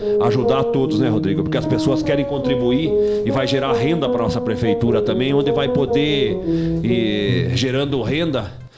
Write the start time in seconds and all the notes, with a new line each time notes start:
0.00 G#3
0.42 A#3
0.81 D#3
1.62 D#4
2.03 C#4
2.42 B3
2.84 G#3
3.27 C#4
3.66 A#3
4.04 B3
4.64 A#3
4.85 G#3
5.07 F#3
5.28 G#3
5.45 A#3
5.64 B3
5.87 A#3
6.07 G#3
6.28 F#3
6.44 E3
6.87 F#3
7.26 B2